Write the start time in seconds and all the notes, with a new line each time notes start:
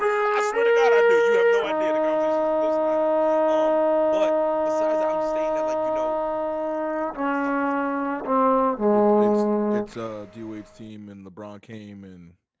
0.00 G#4
0.53 A#4
1.63 D#4
7.14 C#4
8.25 C4
8.77 G#3